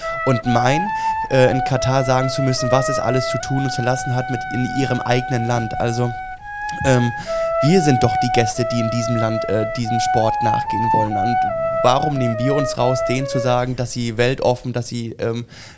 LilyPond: \new Staff \with { instrumentName = "flute" } { \time 4/4 \tempo 4 = 141 e''4 fis''8 gis''8 a''4 gis''8 fis''8 | e''2 dis''4 e''4 | fis''1~ | fis''2. gis''4~ |
gis''4 e''4 fis''2 | e''2. fis''4 | gis''4 a''4 fis''4 e''4 | fis''8 e''8 dis''4 e''4 cis''4 | }